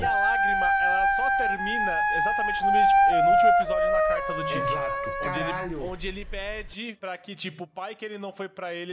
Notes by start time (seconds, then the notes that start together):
0.00 G5
1.56 G#5
2.61 G5
3.11 F5
3.64 D#5
4.15 C#5